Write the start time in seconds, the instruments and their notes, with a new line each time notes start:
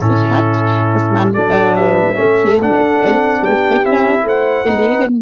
0.00 tuba A2, trombone C#4, horn E4, trumpet A4
1.32 tuba F#3, trombone D4, horn A4, trumpet D5
1.75 tuba G3, horn B4, trumpet E5
2.13 tuba A3, trombone C#4, horn A4
2.61 tuba D4, trombone D4, trumpet F#5
3.05 tuba C4
3.40 tuba B3, horn G4, trumpet G5
3.84 tuba C4, trombone E4, trumpet E5
4.23 tuba A3, horn C5, trumpet F#5
4.65 tuba B3, trombone D#4, horn B4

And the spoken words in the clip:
sich hat, dass man äh, zehn, elf, zwölf Fächer belegen